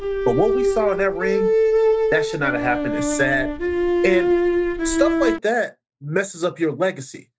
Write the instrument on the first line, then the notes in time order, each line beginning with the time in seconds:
viola
0.00 G4
1.19 A4
2.39 D4
3.59 F4
4.78 E4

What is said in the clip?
But what we saw in that ring, that should not have happened. It's sad. And stuff like that messes up your legacy.